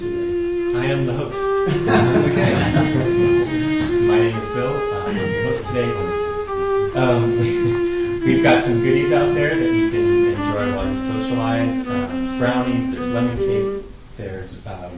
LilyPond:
\new Staff \with { instrumentName = "viola" } { \time 4/4 \tempo 4 = 139 f'2. g'4 | f'2 dis'4 f'4 | dis'4 f'4 gis'2 | ais'4 gis'2 g'4 |
f'2. e'4 | f'2 e'4 f'4 | d'8 b8 c'2~ c'8 b8 | c'2 b4 g4 | }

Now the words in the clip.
today? I am the host. okay. My name is Bill. Uh, I'm your host today. Um, we, have got some goodies out there that you can enjoy while you socialize. Um, there's brownies, there's lemon cake, there's um,